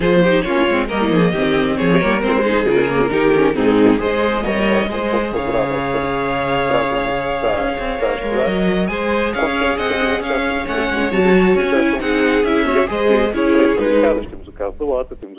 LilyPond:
<<
  \new Staff \with { instrumentName = "violin" } { \time 4/4 \tempo 4 = 135 c''4 cis''4 dis''2 | cis''4 c''4 ais'2 | gis'4 dis''2. | f''1~ |
f''2. dis''4 | gis''4 f''4 fis''4 f''4 | fis''4 a''4 gis''4 fis''4 | e''4 dis''4 cis''4 b'4 | }
  \new Staff \with { instrumentName = "violin" } { \time 4/4 gis'8 g'8 f'4 ais'8 gis'8 g'4 | gis'8 ais'4 gis'4. g'4 | dis'4 c''4 cis''4 c''4 | cis''1~ |
cis''1 | c''4 cis''4 dis''4 cis''4~ | cis''2. gis'4~ | gis'8 cis''8 c''4 gis'2 | }
  \new Staff \with { instrumentName = "viola" } { \time 4/4 f'8 dis'8 cis'8 c'8 ais4 c'4~ | c'8 ais8 c'8 dis'8 f'8 ais8 dis'8 cis'8 | c'4 gis'4 ais'4 gis'4~ | gis'1~ |
gis'2 ais'2 | gis'1 | cis'4 fis'4. e'8 dis'4 | e'8 fis'8 gis'4 e'4 dis'4 | }
  \new Staff \with { instrumentName = "cello" } { \time 4/4 f4 ais8 gis8 g8 f8 dis4 | f8 g8 gis4 cis4 dis4 | gis,4 gis4 g4 gis4 | cis1~ |
cis4 cis'8 c'8 ais8 gis8 fis4 | gis4 cis'4 c'4 cis'4 | a8 gis8 fis4 cis'4 c'4 | cis'4 gis4 cis'4 gis4 | }
>>